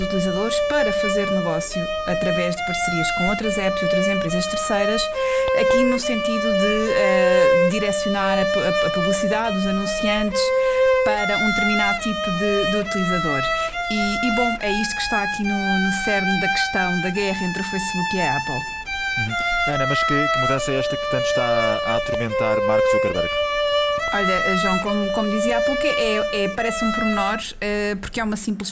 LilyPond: \new Staff \with { instrumentName = "violin" } { \time 4/4 \tempo 4 = 70 d''2 dis''4 f''4 | d''4 dis''4 c''4 d''4 | c''4 d''2 dis''4 | c''4 f''4 dis''4 e''4 |
f''4 gis''4 g''2 | a''2 g''8 f''8 e''4 | d''2 c''4 d''4 | e''4 d''2 e''4 | }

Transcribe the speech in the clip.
utilizadores para fazer negócio através de parcerias com outras apps e outras empresas terceiras, aqui no sentido de eh, direcionar a, a- publicidade dos anunciantes para um determinado tipo de, de utilizador. E, e, bom, é isto que está aqui no, no cerne da questão da guerra entre o Facebook e a Apple. Ana, mas que, que mudança é esta que tanto está a atormentar Mark Zuckerberg? Olha, João, como, como dizia há pouco, é, é- parece um pormenor, eh, porque é uma simples